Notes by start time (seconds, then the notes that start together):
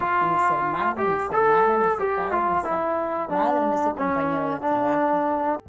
0.00 F4
0.97 G4
1.32 A4
1.98 G4
2.31 F4
2.64 E4
3.29 D4
3.97 C#4
4.60 D4